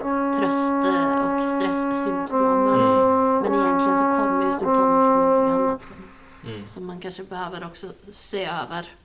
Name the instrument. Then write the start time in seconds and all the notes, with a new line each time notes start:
trombone
0.00 C#4
2.29 C4
3.46 C#4
4.64 C4